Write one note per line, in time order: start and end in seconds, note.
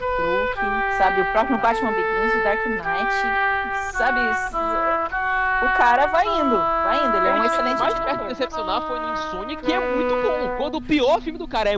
0.00 0.56 B4
0.56 1.69 G4
1.69 2.83 A4
2.83 3.93 G4
3.93 4.49 F#4
4.52 5.09 E4
5.10 6.23 F#4
6.23 8.50 E4
8.50 9.62 D#4
9.62 10.75 B3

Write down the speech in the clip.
Truque, sabe? O próprio Tá. Batman Begins, o Dark Knight, sabe? O cara vai indo, vai indo. Ele é um chegou excelente mais diretor. decepcionar foi no Insônia, que é muito bom. Quando o pior filme do cara é